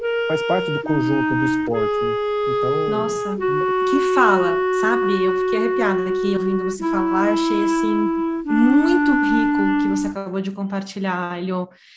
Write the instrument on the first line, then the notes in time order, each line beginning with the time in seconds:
clarinet
0.00 A#4
0.83 D#4
1.71 G#4
3.37 F#4
6.79 E4
8.44 D4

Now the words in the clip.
faz parte do conjunto do esporte, né? Então. Nossa, é que fala, sabe? Eu fiquei arrepiada aqui ouvindo você falar, achei assim muito rico o que você acabou de compartilhar, Elio.